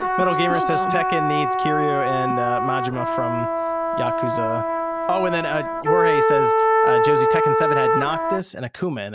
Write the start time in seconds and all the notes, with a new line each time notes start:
0.00 F#4
2.93 E4
5.85 A4
8.05 E4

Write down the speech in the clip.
Metal Gamer says bomb. Tekken needs Kiryu and uh, Majima from Yakuza. Oh, and then uh, Jorge says uh, Josie Tekken 7 had Noctis and Akuma in